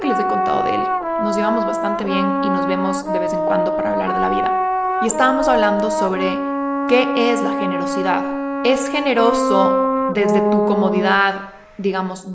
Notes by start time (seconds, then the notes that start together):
0.00 F#4
1.01 E4
2.03 C#4
3.05 D#4
4.06 F#4
5.08 D#4
6.11 C#4
9.13 C4
10.16 G#3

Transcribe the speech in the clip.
que les he contado de él. Nos llevamos bastante bien y nos vemos de vez en cuando para hablar de la vida. Y estábamos hablando sobre qué es la generosidad. ¿Es generoso desde tu comodidad digamos,